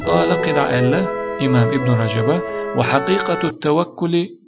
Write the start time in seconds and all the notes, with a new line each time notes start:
0.00 E3 B3 G#4 E5
0.37 F#3 A4
0.70 G#3 B4 D#5
0.91 E5
1.03 E4
1.39 A3 C#5
1.79 B3
2.14 A3
2.47 G#3
2.81 F#3 A4 F#5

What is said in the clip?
قال قدع الله إمام ابن رجب وحقيقة التوكل